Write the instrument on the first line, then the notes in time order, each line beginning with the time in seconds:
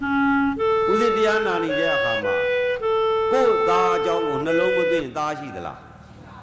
clarinet
0.00 C#4
0.56 A4
1.68 C#5
2.23 B4
2.79 A4
4.45 B4